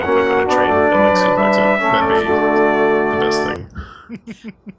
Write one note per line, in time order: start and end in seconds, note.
0.00 0.47 A#3
0.00 0.45 C#4
0.00 0.90 F#4
0.00 0.44 F#5
0.45 0.67 B3
0.45 1.78 D4
0.45 1.36 D5
0.67 0.89 A3
0.90 1.12 G3
0.90 1.79 B4
1.12 1.34 F#3
1.35 1.80 G3
1.35 2.01 E5
1.78 2.25 A3
1.78 2.22 C#4
1.78 2.23 A4
2.01 3.56 D5
2.22 3.56 D3
2.22 3.55 A3
2.22 3.56 F#4